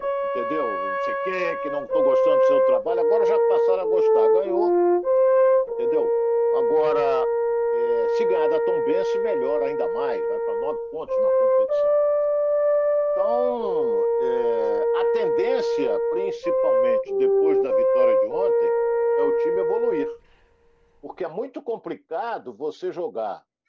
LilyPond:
\new Staff \with { instrumentName = "horn" } { \time 4/4 \tempo 4 = 95 cis''2. c''4~ | c''8 ais'4. a'4 f'4 | c''4 ais'2.~ | ais'1~ |
ais'4. c''4 d''4.~ | d''4. ais'2~ ais'8~ | ais'2 c''4 g'4 | c''4 ais'2. | }